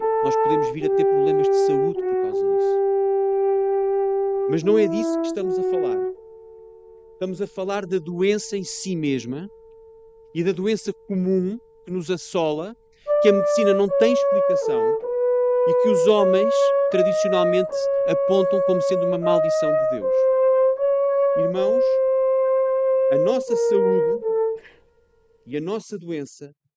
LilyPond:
\new Staff \with { instrumentName = "horn" } { \time 4/4 \tempo 4 = 78 a'4 g'4. fis'8 g'4~ | g'2 e'4 fis'4 | a'1~ | a'1~ |
a'4 d''4 cis''4 a'8 b'8~ | b'4 cis''4 dis''4 cis''4~ | cis''4 dis''4 c''4 cis''4 | c''2~ c''8 ais'4 a'8 | }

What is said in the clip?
nós podemos vir a ter problemas de saúde por causa disso. Mas não é disso que estamos a falar. Estamos a falar da doença em si mesma e da doença comum que nos assola, que a medicina não tem explicação e que os homens tradicionalmente apontam como sendo uma maldição de Deus. Irmãos, a nossa saúde e a nossa doença